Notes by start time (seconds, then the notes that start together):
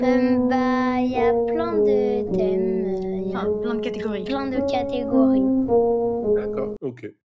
0.00 B3
1.15 A#3
1.70 G#3
2.30 F#3
3.40 G#3
4.54 C#4
5.10 C4
5.68 A#3
6.22 G#3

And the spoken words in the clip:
Bah, il y a plein de thèmes. Y a enfin, plein de catégories. Plein de catégories. D'accord, ok.